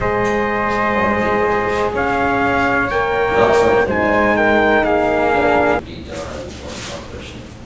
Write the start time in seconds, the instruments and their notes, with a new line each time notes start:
0.00 cello G#3, horn G#4, flute C5, trumpet D#5
1.94 cello C#4, flute C#5, trumpet F5
2.90 cello A#3, horn A#4, trumpet G5
3.86 cello G#3, horn D#4, flute C5, trumpet G#5
4.36 flute A#4, trumpet G5
4.83 cello A#3, flute G#4, trumpet F5
5.31 horn D4